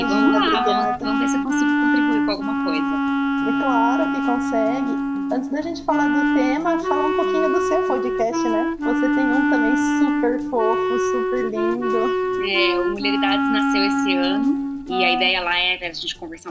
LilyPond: \new Staff \with { instrumentName = "clarinet" } { \time 4/4 \tempo 4 = 125 cis'4 b4 cis'4 d'4~ | d'4 cis'2.~ | cis'1~ | cis'16 d'4. e'8 fis'4.~ fis'16~ |
fis'4~ fis'16 e'4 d'4.~ d'16~ | d'2 fis'2 | f'8 fis'4. f'4 cis'4~ | cis'2. b4 | }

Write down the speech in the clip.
e vamos lá, vamos, vamos ver se eu consigo contribuir com alguma coisa. Claro que consegue. Antes da gente falar do tema, falar um pouquinho do seu podcast, né? Você tem um também super fofo, super lindo. É, o Mulheridades nasceu esse ano e a ideia lá é a gente conversar